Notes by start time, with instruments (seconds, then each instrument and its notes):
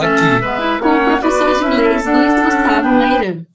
0.00 bassoon A3, clarinet C#4, oboe A4, flute E5
0.41 bassoon G#3, clarinet B3, oboe B4
0.59 clarinet E4
0.79 bassoon A#3, clarinet C#4, oboe C#5, flute F#5
1.20 bassoon B3, clarinet F#4, oboe B4, flute D5
1.60 bassoon C#4, clarinet E4, flute E5
1.83 oboe A4
2.03 clarinet D4, bassoon D4, flute F#5
2.46 bassoon C#4
2.82 bassoon B3, oboe B4, flute G5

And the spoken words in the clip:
aqui. Com o professor de inglês Luiz Gustavo Mairan.